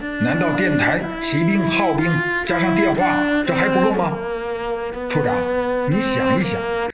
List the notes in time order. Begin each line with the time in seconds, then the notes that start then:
0.00 D4
1.01 E4
1.99 F4
2.45 E4
2.98 D4
3.45 C4
3.95 A#3
4.93 B3
5.92 C4
6.41 A#3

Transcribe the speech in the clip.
难道电台、骑兵、号兵加上电话，这还不够吗？处长，你想一想，